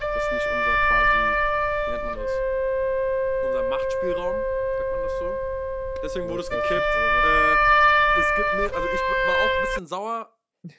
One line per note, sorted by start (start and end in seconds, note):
0.00 2.17 D5
2.17 6.50 C5
6.50 8.68 D5
8.72 9.79 C5